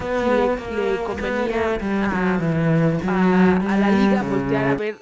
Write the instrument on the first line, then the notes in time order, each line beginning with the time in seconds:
cello
0.00 B3
0.58 A#3
1.20 B3
1.50 A3
1.80 G3
2.13 F#3
2.39 E3
3.02 F#3
3.60 G3
4.19 C#3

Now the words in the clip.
si le convenía a a, la liga voltear a ver